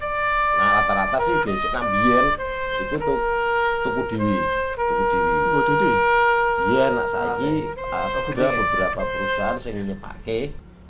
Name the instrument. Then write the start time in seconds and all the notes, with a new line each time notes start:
oboe
0.00 D5
1.18 A#4
1.46 D#5
1.81 D5
2.38 C5
2.99 A#4
4.18 C5
4.77 A#4
7.76 C5
8.35 D5
8.98 C5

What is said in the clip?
Nah rata-rata sih biasa nah biyen iku tuh tuku dhewe, tuku dhewe. Nggo dhewe Iya, nak saiki ada ya? beberapa perusahaan sing nyepake